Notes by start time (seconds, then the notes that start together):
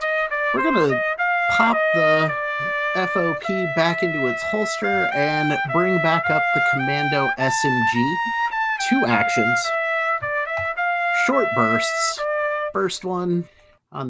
0.00 D#5
0.30 D5
0.57 C5
0.88 D#5
1.18 F5
1.72 D#5
2.28 D5
3.43 E5
4.83 F5
5.11 G5
5.68 E5
6.23 F5
6.78 G5
7.39 A5
7.94 A#5
8.51 A5
8.78 G5
9.09 F5
9.63 E5
10.21 D5
10.46 E5
10.76 F5
11.31 E5
12.17 D5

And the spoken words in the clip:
we're gonna pop the FOP back into its holster and bring back up the Commando SMG. Two actions, short bursts. First one on